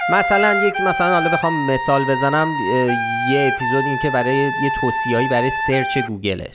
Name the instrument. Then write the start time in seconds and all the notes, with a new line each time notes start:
trumpet
0.00 F5
0.73 G5
1.42 A#5
2.87 G5
3.59 A5
5.71 G5